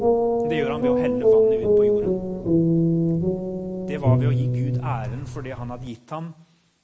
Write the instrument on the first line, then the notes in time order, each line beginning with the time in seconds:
tuba
0.00 A#3
0.81 B3
1.21 A3
1.62 G#3
2.04 F#3
2.45 E3
3.21 F#3
4.05 B2